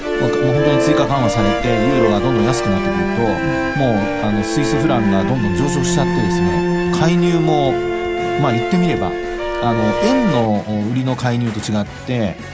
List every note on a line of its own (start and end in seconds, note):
0.00 0.54 D4
0.00 0.56 F4
0.00 1.09 A4
0.00 1.08 D5
0.56 1.07 C4
0.56 1.09 E4
1.07 1.61 A#3
1.07 1.35 D4
1.07 1.63 D5
1.07 2.17 F5
1.35 1.62 E4
1.62 2.15 A3
1.62 3.22 F4
1.62 2.17 C5
2.15 2.67 A#3
2.15 3.23 D5
2.15 5.34 G5
2.67 3.21 G3
3.22 3.75 C4
3.22 3.77 E4
3.22 9.38 C5
3.75 4.29 A#3
3.75 4.30 D4
4.30 4.85 A3
4.30 5.37 E4
4.85 5.35 G3
5.34 7.22 F3
5.34 10.46 F4
5.34 7.21 A5
7.24 9.37 A3
7.24 9.37 F5
9.37 10.44 A#3
9.37 10.45 A#4
9.37 10.45 D5